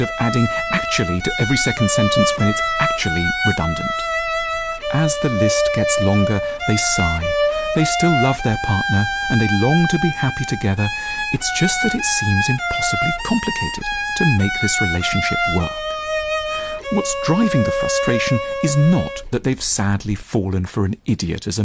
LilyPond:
\new Staff \with { instrumentName = "violin" } { \time 4/4 \tempo 4 = 100 e''2 fis''4 d''4 | e''4 fis''4 e''2 | d''2. f''4 | d''8 dis''8 f''4 g''2~ |
g''2 gis''4 fis''4 | gis''4 f''4 ais''4 gis''4 | fis''4 f''4 dis''2 | cis''1 | }